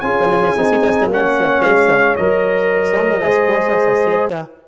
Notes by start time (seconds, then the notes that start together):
0.00 C#4 F4 G#4 G#5
0.56 C4 D#4
1.06 A#3 C#4 F#5
1.12 C#5
1.62 G#3 F5
2.16 F#3 A#4 D#5
3.21 G#3 G#4 C5